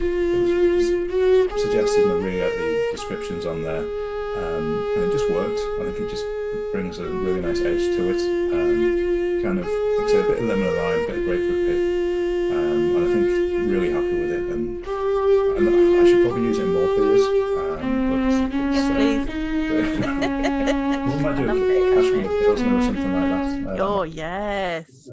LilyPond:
\new Staff \with { instrumentName = "viola" } { \time 4/4 \tempo 4 = 81 f'4. fis'8 gis'4 ais'4 | gis'1~ | gis'4. fis'8 f'2~ | f'4 gis'4 ais'4 f'4~ |
f'1 | g'4 f'4 g'2 | c'4 cis'4 dis'4 cis'4~ | cis'4 fis'4 gis'8 b8 cis'4 | }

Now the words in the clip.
it was suggested and I really like the descriptions on there, um, and it just worked. I think it just brings a really nice edge to it. Um, kind of, like I say, a bit of lemon and lime, bit of grapefruit pith, um, and I think really happy with it. And and I should probably use it in more beers, um, but it's Yes, uh, please. we might I do a a cashmere cashmere. pilsner or something like that. Uh, oh, yes.